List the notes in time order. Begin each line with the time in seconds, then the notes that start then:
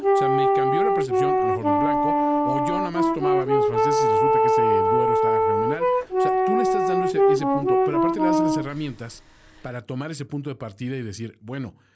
0.00 G4
1.05 F#4
1.58 D4
2.90 E4
3.17 F#4
3.44 G#4
3.70 A4
5.78 B4
6.09 F#4
7.13 G4
7.37 C#4
7.63 F#4
7.89 E4
8.15 D#4